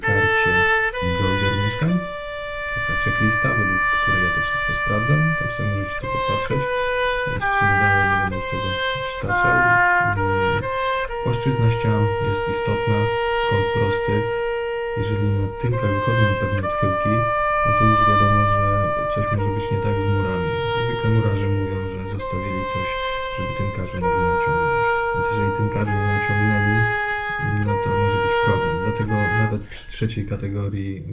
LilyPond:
\new Staff \with { instrumentName = "oboe" } { \time 4/4 \tempo 4 = 65 a'4 b'4 d''2~ | d''2~ d''8 c''8 b'4 | g'4 c''4 f'4 ais'8 c''8 | ais'1~ |
ais'4 c''4 d''2~ | d''4 ais'2. | c''2 ais'2 | gis'2 ais'4. gis'8 | }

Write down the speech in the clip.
karcie do odbioru mieszkań taka checklista, według której ja to wszystko sprawdzam. Tam sobie możecie to podpatrzeć, więc w sumie dalej nie będę już tego przytaczał. Mm, płaszczyzna ścian jest istotna, kąt prosty. Jeżeli na tynkach wychodzą na pewne odchyłki, no to już wiadomo, że coś może być nie tak z murami. Zwykle murarze mówią, że zostawili coś, żeby tynkarze mogli naciągnąć. Więc jeżeli tynkarze nie naciągnęli, no to może być problem. Dlatego nawet przy trzeciej kategorii,